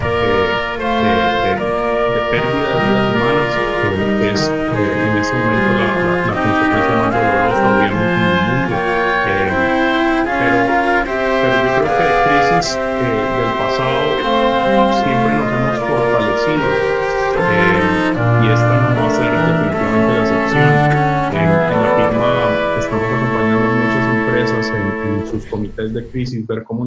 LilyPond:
<<
  \new Staff \with { instrumentName = "flute" } { \time 4/4 \tempo 4 = 76 d''4 f''4 d''4 dis''4 | d''4 dis''4 c''2 | dis''4 f''8 g''8 gis''4 g''4~ | g''4 f''4 e''4 f''4 |
e''2 f''4. dis''8 | d''4 c''2 d''4 | e''2 fis''4 e''8 d''8~ | d''4 cis''2. | }
  \new Staff \with { instrumentName = "oboe" } { \time 4/4 ais'4 c''4 ais'2~ | ais'2 gis'2 | g'4 gis'8 ais'8 c''4 cis''4 | c''4 gis'8 ais'8 c''4 d''4 |
c''1 | ais'2 a'4 f'4 | ais'4 a'2 gis'8 a'8 | b'4 a'2. | }
  \new Staff \with { instrumentName = "cello" } { \time 4/4 f'2. g'4 | f'4 dis'2 f'4 | dis'8 cis'8 c'4 f'2 | e'4 f'4 g'4 gis'4 |
g'2 c'4 f'4~ | f'4 g'4 f'8 dis'8 d'4~ | d'4 cis'4 d'8 cis'8 b4 | e'1 | }
  \new Staff \with { instrumentName = "double bass" } { \time 4/4 ais4 a4 ais4 dis8 g8 | ais8 gis8 g8 dis8 gis4 g8 f8 | c'8 ais8 gis8 g8 f4 ais4 | c'4 cis'4 c'4 b4 |
c'4. ais8 a8 g8 a4 | ais4 dis4 f4 ais,4 | a8 e8 a4 d4 e8 fis8 | gis4 a2. | }
>>